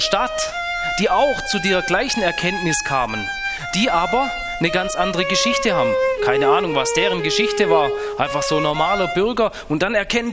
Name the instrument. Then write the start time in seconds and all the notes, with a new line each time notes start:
violin
0.00 D#5
0.51 F5
1.05 G5
2.06 G#5
3.07 G5
3.61 F5
4.65 D#5
5.16 C#5
5.66 C5
6.17 G#4
6.67 A#4
7.17 G#4
8.24 C#5
8.73 F5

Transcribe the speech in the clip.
Stadt, die auch zu der gleichen Erkenntnis kamen, die aber eine ganz andere Geschichte haben. Keine Ahnung, was deren Geschichte war. Einfach so normaler Bürger. Und dann erkennen